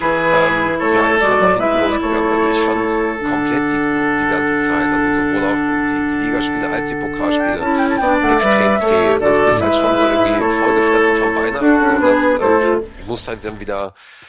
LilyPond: <<
  \new Staff \with { instrumentName = "flute" } { \time 4/4 \tempo 4 = 150 b'2 cis''4 d''4 | e''8. d''16 cis''2. | fis''1~ | fis''1~ |
fis''2~ fis''8 g''8 a''8 g''16 a''16 | g''8 fis''8 e''2 d''4 | e''2 cis''2~ | cis''4 a'4 b'4 c''4 | }
  \new Staff \with { instrumentName = "oboe" } { \time 4/4 gis'2 a'2 | b'4 a'2.~ | a'1~ | a'1~ |
a'1 | d''2 cis''4 a'4 | b'2 a'2~ | a'4 fis'4 gis'4 a'4 | }
  \new Staff \with { instrumentName = "clarinet" } { \time 4/4 e'2. fis'4 | e'1 | d'1~ | d'1~ |
d'2. e'4 | d'4 b'4 a'8 g'8 fis'4 | e'1~ | e'4 d'2 e'8 f'8 | }
  \new Staff \with { instrumentName = "bassoon" } { \time 4/4 e2 a4 gis8 fis8 | gis4 a2. | d1~ | d1~ |
d2 d'4 cis'4 | b8 a8 g4 a4 d4 | gis2 a2~ | a4 d'8 cis'8 b4 a4 | }
>>